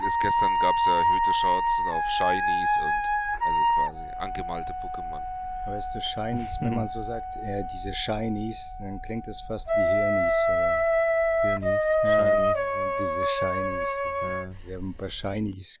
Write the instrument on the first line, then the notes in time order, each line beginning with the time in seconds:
flute
0.00 A#5
1.91 G#5
3.40 A#5
3.87 F#5
9.66 E5
11.61 D#5
12.55 C#5